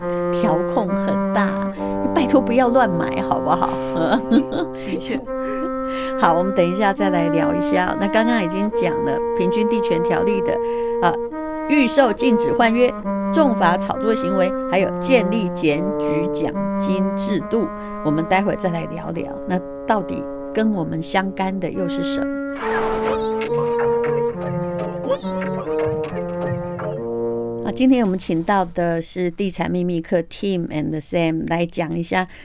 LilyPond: \new Staff \with { instrumentName = "bassoon" } { \time 4/4 \tempo 4 = 69 f4 g4 g,4 c4~ | c2 c'2 | d'4 dis'4 ais2~ | ais4 dis'4 ais8 gis8 g4 |
c'4 f4 d4 g4 | gis2 cis2~ | cis4 cis'4 a4 ais4 | f4 fis8 dis8 f4 ais,4 | }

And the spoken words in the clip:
调控很大，你拜托不要乱买，好不好？的确，好，我们等一下再来聊一下。那刚刚已经讲了平均地权条例的啊，预售禁止换约、重罚炒作行为，还有建立检举奖金制度，我们待会再来聊聊。那到底跟我们相干的又是什么？好，今天我们请到的是地产秘密客 Tim and Sam 来讲一下。